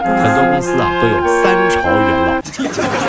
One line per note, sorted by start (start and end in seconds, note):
0.00 1.22 F3
0.00 0.61 C4
0.00 0.61 G#4
0.00 0.60 F5
0.61 1.83 F4
0.61 1.21 C5
0.61 1.20 G#5
1.20 1.82 A#3
1.20 1.83 C#5
1.20 2.40 G5
1.83 2.41 C4
1.83 2.41 E4
1.83 2.41 C5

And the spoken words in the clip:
啊很多公司啊都有三朝元老，